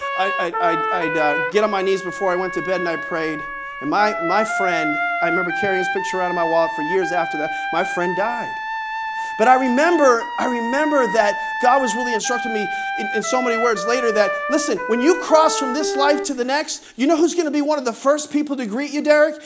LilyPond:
\new Staff \with { instrumentName = "trumpet" } { \time 4/4 \tempo 4 = 118 cis''4 a'4 b'4 cis''4~ | cis''2.~ cis''8. e''16~ | e''8. f''2 g''4 a''16~ | a''4.~ a''16 g''2 a''16~ |
a''1 | ais''2 a''2 | g''2 e''4 d''4~ | d''4 b'4 a'4 g'4 | }